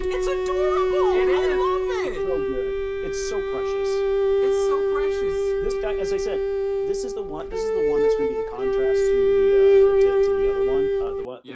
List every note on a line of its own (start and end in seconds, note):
0.00 2.13 F#4
2.14 7.50 G4
7.51 8.57 A4
8.57 11.25 G4